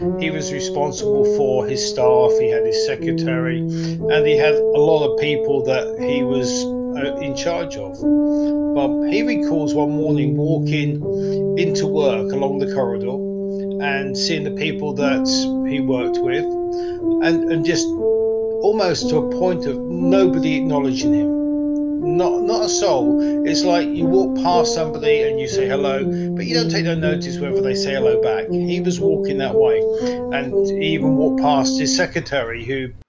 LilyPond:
\new Staff \with { instrumentName = "tuba" } { \time 4/4 \tempo 4 = 60 fis4 gis4 a4 e4 | a2 b4 cis'4 | d'2 d4 g4~ | g2. c'4 |
f'4 e'4 a4 b4 | c'4 d'4 f'4 d'4 | c'8 ais8 a8 g8 f8 e8 f8 g8 | a8 f8 g8 a8 b8 g8 c'4 | }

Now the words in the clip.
he was responsible for his staff, he had his secretary, and he had a lot of people that he was uh, in charge of. But he recalls one morning walking into work along the corridor and seeing the people that he worked with, and, and just almost to a point of nobody acknowledging him not not a soul. It's like you walk past somebody and you say hello, but you don't take no notice whether they say hello back. He was walking that way, and he even walked past his secretary, who